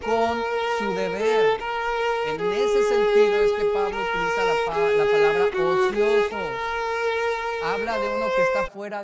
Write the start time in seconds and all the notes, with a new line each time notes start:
0.01 A#4
1.18 A4
1.59 A#4
2.38 G#4
3.92 A#4
4.73 G#4
5.53 F#4
5.94 G#4
6.31 A#4
7.91 C5